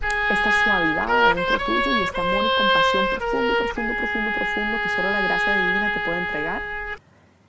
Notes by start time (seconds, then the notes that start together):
0.01 G#4
1.07 A#4
1.36 C5
1.58 C#5
2.13 C5
3.20 A#4
3.75 G#4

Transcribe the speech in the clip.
esta suavidad adentro tuyo y este amor y compasión profundo, profundo, profundo, profundo que solo la gracia divina te puede entregar,